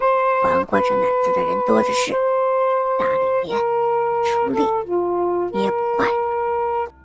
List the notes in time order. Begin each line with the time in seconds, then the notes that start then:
0.00 C5
0.71 B4
2.09 C5
3.46 A#4
4.50 A4
4.83 F4
5.50 A#4